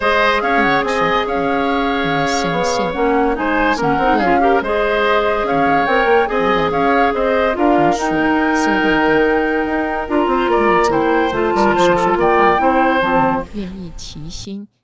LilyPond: <<
  \new Staff \with { instrumentName = "flute" } { \time 4/4 \tempo 4 = 143 dis''4 f''8 fis''8 gis''4 f''4~ | f''2. fis''4 | gis''4 fis''4 f''4 dis''4~ | dis''4 f''4 g''4 gis''4 |
f''4 dis''4 f''4 g''4~ | g''1 | ais''2 g''4 a''4~ | a''4 g''2 a''4 | }
  \new Staff \with { instrumentName = "oboe" } { \time 4/4 c''4 cis''4 dis''4 cis''4~ | cis''1 | c''4 ais'4 gis'8 ais'8 c''4~ | c''4 cis''2 dis''4 |
cis''4 c''4 ais'2~ | ais'1~ | ais'8 c''8 d''4 c''4. ais'8 | c''8 a'8 d''4 c''2 | }
  \new Staff \with { instrumentName = "clarinet" } { \time 4/4 gis'1~ | gis'2. cis'4 | dis'4 cis'8 dis'8 f'8 g'8 gis'4~ | gis'2 ais'4 gis'4~ |
gis'2 f'4 dis'4~ | dis'1 | f'2 e'4 f'4~ | f'2 e'4 c'4 | }
  \new Staff \with { instrumentName = "bassoon" } { \time 4/4 gis4 cis'4 c'4 cis'4~ | cis'2 b4 ais4 | gis4 ais8 c'8 cis'4 gis4~ | gis4 cis'4 c'8 ais8 c'4 |
cis'4 c'4 d'4 dis'4~ | dis'4 dis2 dis'4 | d'8 c'8 ais2 a8 g8 | f4 ais4 c'4 f4 | }
>>